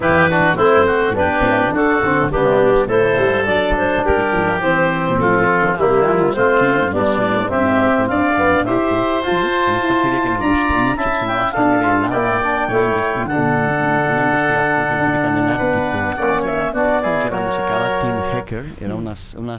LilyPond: <<
  \new Staff \with { instrumentName = "clarinet" } { \time 4/4 \tempo 4 = 104 b'4 c''4 b'4 a'4 | g'4 c''4 d''8 c''8 ais'4 | c''4 a'4 g'8 f'8 c''4 | d''4 e''4 f''4 e''4 |
a''2 ais''4 a''8 g''8 | f''4 g''2 fis''4~ | fis''1~ | fis''8 e''8 d''4 cis''2 | }
  \new Staff \with { instrumentName = "oboe" } { \time 4/4 g'8 fis'8 e'8 fis'8 g'4 fis'4 | d'4 a'2 g'4~ | g'4 f'4 e'4 f'4 | d'4 g'4 d''4 c''4~ |
c''2 d''4 e''4 | a'4 d''4 cis''4 a'4~ | a'2. b'4 | d''8 cis''8 fis'8 gis'8 ais'2 | }
  \new Staff \with { instrumentName = "trombone" } { \time 4/4 e'8 d'8 c'4 d'4. c'8 | b4 e'4 d'2 | c'2 ais4 c'4 | g4 c'4. b8 g'4 |
f'2. e'4 | d'8 f'8 e'8 d'8 e'4 d'4~ | d'1 | cis'4 d'8 e'8 fis'2 | }
  \new Staff \with { instrumentName = "tuba" } { \time 4/4 e4 a4 b8 c'8 d'8 d8 | g4 a8 g8 fis4 g8 f8 | e4 f4 g4 a4 | b4 c'4 d'4 e'4 |
f'4 e'4 d'4 cis'4 | d'4 ais4 a4 d4~ | d2 d'4 b4 | ais4 b4 fis2 | }
>>